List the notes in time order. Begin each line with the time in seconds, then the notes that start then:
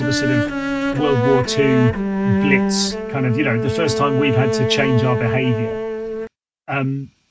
0.00 D4
0.48 C#4
0.96 B3
1.45 A3
1.94 G3
2.90 A3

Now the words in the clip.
of a sort of World War II blitz kind of, you know, the first time we've had to change our behaviour. Um,